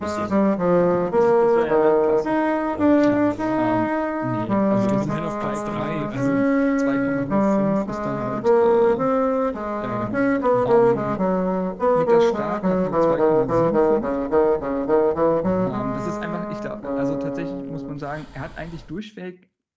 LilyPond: \new Staff \with { instrumentName = "bassoon" } { \time 4/4 \tempo 4 = 107 gis8 g8 f4 ais4 dis4 | dis'4 d'4 dis'2 | g4 gis2 cis'4~ | cis'4 g4 gis4 ais4 |
c'4 gis4 cis'8 b8 ais8 gis8 | fis4 b8 ais8 gis8 fis8 e8 dis8 | e8 dis8 cis8 dis8 cis8 dis8 e8 fis8 | gis2 cis2 | }